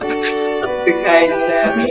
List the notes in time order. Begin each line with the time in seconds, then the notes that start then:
0.00 D4 F#4 A4 D5
0.64 B3 B4
1.26 E4 G4 G5
1.60 C#5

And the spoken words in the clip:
oddychajcie.